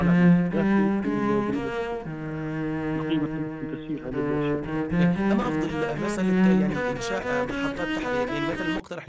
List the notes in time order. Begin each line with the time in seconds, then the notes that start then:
0.00 F3
0.51 G3
1.03 G#3
1.53 A#3
2.05 D#3
4.11 D3
4.64 D#3
4.90 F3
5.15 G3
5.44 D#3
5.69 A#3
5.97 G#3
6.18 F#3
6.74 B3
6.96 A#3
7.22 B3
7.50 C#4
7.77 D#4
8.02 B3
8.28 E4
8.55 D#4